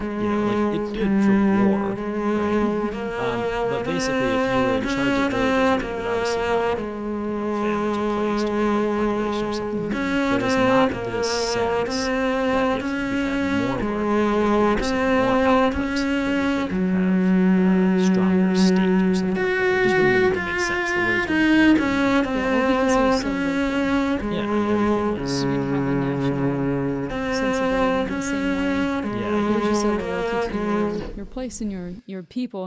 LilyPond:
\new Staff \with { instrumentName = "cello" } { \time 4/4 \tempo 4 = 62 gis4 g4 gis4 ais4 | c'4 cis'8 c'8 ais4 gis4~ | gis2~ gis16 cis'8 c'8 ais8.~ | ais16 c'4 cis'4 gis4 c'8.~ |
c'16 cis'4 fis2~ fis8. | fis'4 f'4 dis'8 cis'8 c'4 | cis'4 gis4 cis2 | c'4 cis'4 gis4 ais8 gis8 | }